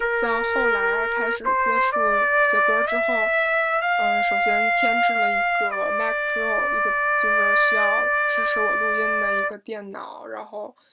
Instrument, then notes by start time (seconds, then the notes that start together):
trumpet
0.00 A#4
1.44 C5
1.92 D5
2.87 E5
3.81 F5
5.70 D5